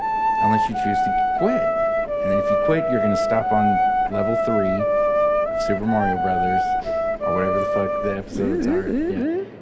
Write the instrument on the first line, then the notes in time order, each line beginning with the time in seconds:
flute
0.00 A5
0.71 F#5
1.38 E5
2.06 D5
2.75 E5
3.40 F#5
4.10 E5
4.78 D5
5.45 E5
5.85 F#5
5.99 G5
6.14 F#5
6.84 E5
7.19 D5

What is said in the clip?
unless you choose to quit. And then if you quit, you're going to stop on level 3 of Super Mario Brothers or whatever the fuck the episodes are. Mm-hmm, yeah. Mm-hmm.